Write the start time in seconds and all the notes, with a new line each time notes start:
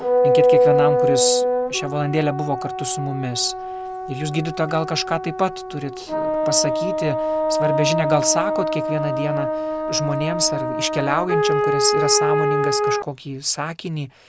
0.00 B3
1.72 F#4
6.07 D#4
11.28 G#4